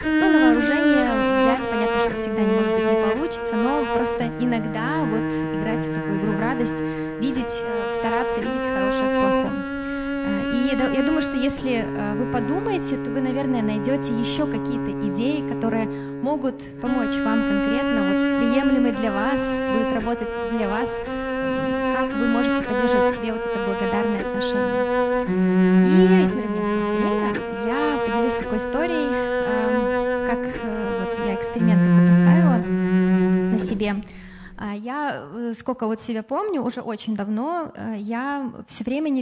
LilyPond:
\new Staff \with { instrumentName = "cello" } { \time 4/4 \tempo 4 = 57 dis'8 d'8 c'8 ais8 a4 ais4 | dis2. ais4 | c'4 cis'2 cis4~ | cis1 |
cis'2 c'4 ais4 | c'4 cis'8 b8 ais4 b4 | fis4 gis4 ais4 b4~ | b4 ais4 f4 fis4 | }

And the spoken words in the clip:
ну, на вооружение взять, понятно, что всегда не может быть не получится, но просто иногда вот играть в такую игру в радость, видеть, э, стараться видеть хорошее в плохом. Э, и я думаю, что если э, вы подумаете, то вы, наверное, найдете еще какие-то идеи, которые могут помочь вам конкретно, вот приемлемые для вас, будут работать для вас, эм, как вы можете поддерживать в себе вот это благодарное отношение. И, если у меня осталось время, я поделюсь такой историей, эм, как э, вот я эксперимент такой поставила на себе. А я, э, сколько вот себя помню, уже очень давно, э, я все время не